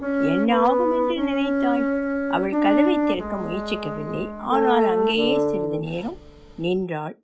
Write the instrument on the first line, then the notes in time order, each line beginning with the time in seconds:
bassoon
0.00 C#4
0.48 B3
1.14 C#4
2.50 D4
3.18 G#3
4.49 A3
5.15 D3